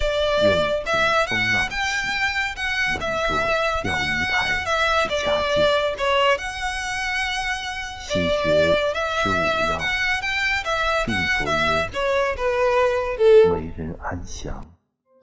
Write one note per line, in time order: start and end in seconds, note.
0.00 0.84 D5
0.85 1.26 E5
1.26 1.69 F#5
1.70 2.55 G5
2.56 2.98 F#5
3.00 3.84 E5
3.84 4.65 F#5
4.65 5.08 E5
5.09 5.94 D5
5.98 6.37 C#5
6.37 8.08 F#5
8.09 8.94 D5
8.94 9.79 E5
9.79 10.21 F#5
10.21 10.64 G5
10.64 11.06 E5
11.08 11.45 F#5
11.45 11.88 E5
11.93 12.36 C#5
12.36 13.17 B4
13.17 13.59 A4